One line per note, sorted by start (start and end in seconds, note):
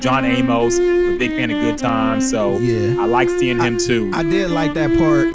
0.00 0.59 C4
0.60 1.19 F4
1.21 1.48 D#4
1.48 1.77 D4
1.78 2.37 C4
2.40 4.16 F4
4.16 4.46 E4
4.49 4.75 D4
4.75 5.32 E4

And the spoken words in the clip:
John Amos, I'm a big fan of Good Times, so Yeah. I like seeing him too. I did like that part.